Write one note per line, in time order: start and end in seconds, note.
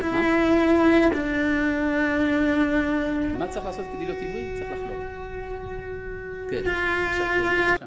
0.00 1.11 E4
1.13 3.34 D4
3.34 6.66 F#4
6.66 7.77 F4